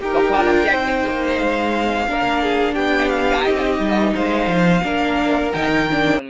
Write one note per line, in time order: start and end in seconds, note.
0.00 0.34 D#4
0.00 0.34 G4
0.00 0.69 A#4
0.00 1.37 G5
0.34 0.68 D4
0.34 0.68 F4
0.68 1.05 C4
0.68 2.06 D#4
0.68 2.07 C5
1.07 1.40 A#3
1.37 2.07 G#3
1.37 2.74 F5
2.07 2.76 A#3
2.07 3.42 D4
2.07 2.42 A#4
2.42 2.74 G#4
2.74 3.45 B3
2.74 4.12 G4
2.74 3.08 G5
3.08 3.43 F5
3.42 3.79 C4
3.42 4.80 D#4
3.42 4.13 D#5
3.79 4.13 G3
4.14 4.46 G#3
4.14 4.83 C5
4.14 5.52 F5
4.46 4.81 F3
4.83 5.53 A#3
4.83 5.52 D4
4.83 6.19 A#4
5.52 6.19 D#3
5.52 5.88 D#4
5.52 6.19 G5
5.91 6.19 D4